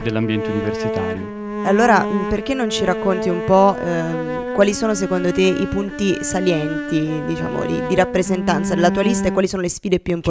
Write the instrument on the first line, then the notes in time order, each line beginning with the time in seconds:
cello
0.00 A3
1.18 G#3
2.35 A3
3.53 B3
4.70 C#4
5.89 D4
7.06 B3
8.24 G3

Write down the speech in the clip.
dell'ambiente universitario. Allora, mh, perché non ci racconti un po' ehm, quali sono secondo te i punti salienti, diciamo, di, di rappresentanza della tua lista e quali sono le sfide più Certo,